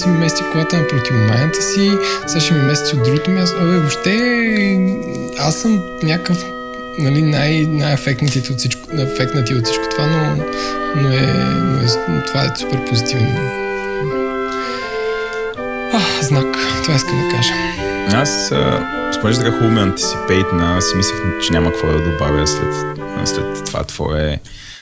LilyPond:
<<
  \new Staff \with { instrumentName = "oboe" } { \time 4/4 \tempo 4 = 81 d''2~ d''8 e''8 fis''4 | e''2 dis''2~ | dis''1 | e''4 c''4 d''4 e''4 |
f''4 g''2 e''4 | f''4 g''4 e''4 a''4 | g''4 f''4 e''4 d''4~ | d''4 c''2 b'4 | }
  \new Staff \with { instrumentName = "trumpet" } { \time 4/4 a'4 b'4. cis''8 d''4 | cis''2 b'2~ | b'1~ | b'4 a'4 g'2 |
a'4 g'4 b'4 c''4~ | c''4 d''4 c''2 | b'4 a'4 g'4 a'4 | b'2 a'4 g'4 | }
  \new Staff \with { instrumentName = "viola" } { \time 4/4 fis'2 g'4 a'4~ | a'8 g'8 fis'2.~ | fis'1 | e'2 d'4 c'4~ |
c'4 d'4 g'2 | a'4 g'2 f'8 e'8 | d'4 c'8 d'8 e'4 a4 | e'2 fis'4 d'4 | }
  \new Staff \with { instrumentName = "tuba" } { \time 4/4 d'4 b4 g4 d4 | a4 ais4 b2~ | b1 | gis4 a4 b4 c'4 |
a4 b4 g4 c'8. b16 | a4 b4 c'4 f4 | g4 a8 b8 c'4 fis4 | gis4 a4 d4 g4 | }
>>